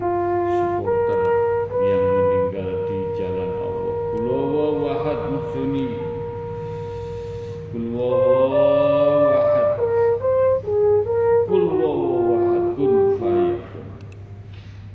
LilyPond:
\new Staff \with { instrumentName = "horn" } { \time 4/4 \tempo 4 = 141 f'2 ais'2 | b'2 ais'2~ | ais'1~ | ais'1~ |
ais'2. c''4 | d''2. ais'4 | c''4 gis'4 ais'4 gis'8 fis'8 | f'2 g'4 f'4 | }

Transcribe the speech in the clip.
supporter yang meninggal di jalan Allah Kulawa wahad maksuni Kul wawaw ahad Kul wawaw ahad kun fayakun